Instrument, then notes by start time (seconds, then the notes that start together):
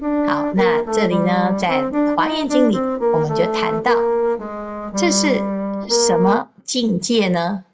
bassoon
0.00 D4
0.56 A#3
0.85 A3
1.09 G3
1.68 C4
1.91 D4
2.18 D#4
2.48 D4
2.72 C4
2.99 A#3
3.27 A3
3.85 A#3
4.38 G#3
4.92 G3
5.88 A#3